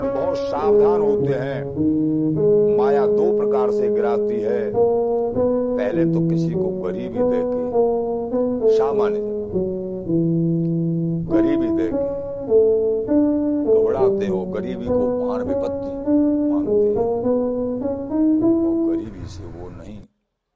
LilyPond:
\new Staff \with { instrumentName = "tuba" } { \time 4/4 \tempo 4 = 101 cis'4 gis4 cis4 dis4 | gis1 | ais4 b4 e4 fis4 | b4 ais4 b8 a8 gis4 |
fis4 e2 e'4 | cis'4 a4 d'4 a8 g8 | fis4 b4 cis'4 d'4 | gis8 ais8 b4 cis'8 dis'8 e'4 | }